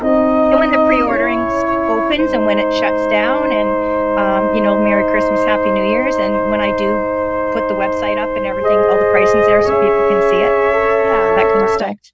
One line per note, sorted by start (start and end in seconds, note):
0.00 1.08 C4
0.00 1.08 D#4
0.00 1.07 D#5
0.00 8.57 G#5
1.07 2.17 C#4
1.07 2.17 E4
1.07 2.14 C#5
2.17 9.67 G#3
2.17 8.60 D#4
2.17 9.63 C5
8.60 10.73 G#4
8.60 9.68 D#5
9.63 11.81 C#4
9.63 11.78 C#5
9.63 11.82 E5
10.73 11.80 A4